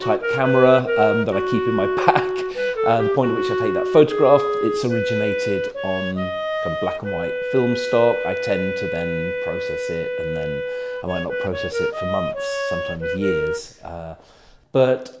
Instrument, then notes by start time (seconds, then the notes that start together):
clarinet
0.00 F#4
0.20 A#4
0.41 B4
0.85 A#4
1.29 F#4
2.55 B4
2.75 A4
2.97 G4
3.20 F#4
4.06 G#4
4.87 B4
5.73 C#5
6.15 D#5
7.03 B4
11.06 C#5
11.28 B4
11.51 C#5
11.72 A#4
11.92 D#5
12.34 C#5
13.00 B4
13.18 A#4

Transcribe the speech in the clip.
type camera um, that I keep in my pack. Uh, the point at which I take that photograph, it's originated on kind of black and white film stock. I tend to then process it, and then I might not process it for months, sometimes years. Uh, but